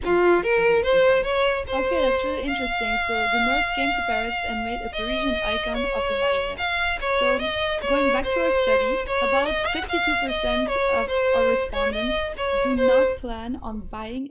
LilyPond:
\new Staff \with { instrumentName = "violin" } { \time 4/4 \tempo 4 = 146 f'4 ais'4 c''4 cis''4 | c''2 f''2~ | f''1 | dis''2 cis''2 |
f''4 cis''4 dis''4 cis''4 | c''2 cis''4 dis''8 f''16 fis''16 | f''4 dis''4 cis''4 c''4~ | c''8 cis''8 dis''4 cis''4 c''4 | }